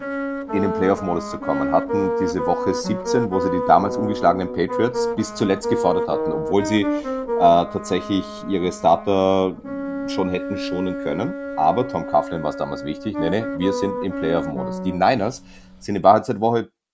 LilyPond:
\new Staff \with { instrumentName = "bassoon" } { \time 4/4 \tempo 4 = 128 cis'4 a4 gis4 cis'4 | ais4 b4 fis8 ais8 b4 | b,2 b8 ais8 gis4 | ais4 dis4 dis'8 d'8 c'8 ais8 |
gis1~ | gis8 cis'2.~ cis'8~ | cis'1 | d'8 cis'8 b4 cis'4 fis4 | }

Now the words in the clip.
in den Playoff-Modus zu kommen, hatten diese Woche 17, wo sie die damals ungeschlagenen Patriots bis zuletzt gefordert hatten, obwohl sie tatsächlich ihre Starter schon hätten schonen können. Aber Tom Coughlin war es damals wichtig. Nee, nee, wir sind im Playoff-Modus. Die Niners sind in Wahrheit seit Woche